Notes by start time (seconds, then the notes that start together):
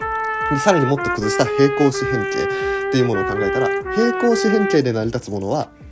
0.00 A4
0.96 F4
1.21 G4
1.44 G#4
1.93 G4
3.12 F#4
3.35 G4
3.84 F#4
4.30 G4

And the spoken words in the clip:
でさらにもっと崩した平行四辺形っていうものを考えたら平行四辺形で成り立つものは、